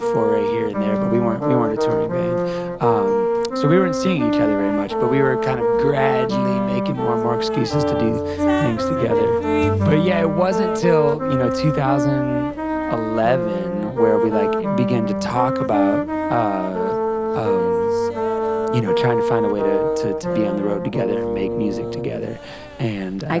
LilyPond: \new Staff \with { instrumentName = "bassoon" } { \time 4/4 \tempo 4 = 86 ais4 g4 d8 dis8 f4 | ais4 c'4 d'4 a4 | ais8 a8 g4 a4 d4 | d'8 c'8 ais8 a8 g4 a8 ais8 |
c'4 d'4 dis'4 f4 | ais8 a8 g4 c'8 d'8 dis'4 | a4 ais4 a4 ais4 | dis4 f4 ais,2 | }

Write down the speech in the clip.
foray here and there, but we weren't we weren't a touring band. Um, so we weren't seeing each other very much, but we were kind of gradually making more and more excuses to do things together. But yeah, it wasn't till you know 2011 where we like began to talk about. Uh, um, you know, trying to find a way to, to, to be on the road together and make music together. And I